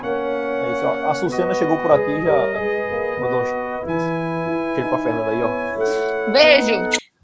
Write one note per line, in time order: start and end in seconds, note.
0.00 1.27 A#3
0.00 1.29 C#4
0.00 1.28 C#5
0.00 1.30 F#5
1.27 1.91 B3
1.27 1.93 F#4
1.27 2.23 B4
1.27 3.86 D#5
1.91 2.23 G#3
1.91 2.25 G#4
2.23 2.57 G3
2.23 2.54 A#4
2.23 2.55 C#5
2.54 2.89 G#3
2.54 3.18 G#4
2.54 5.09 B4
2.91 3.17 A#3
3.17 3.80 B3
3.17 3.82 F#4
3.82 4.46 E3
3.82 6.37 E4
3.82 5.78 G#5
4.46 4.78 E4
4.81 5.12 D#4
5.09 5.42 C#4
5.09 6.37 C#5
5.42 5.74 B3
5.76 6.40 A3
5.76 6.99 F#5
6.40 6.99 B3
6.40 6.99 D#4
6.40 6.70 B4
6.70 6.99 A4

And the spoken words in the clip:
É isso, a Sucena chegou por aqui já mandou um cheiro para Fernanda aí, ó. Beijo!